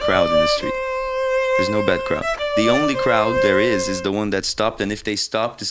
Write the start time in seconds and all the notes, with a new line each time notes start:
0.00 D5
0.61 C5
2.21 E5
2.38 D5
2.93 C5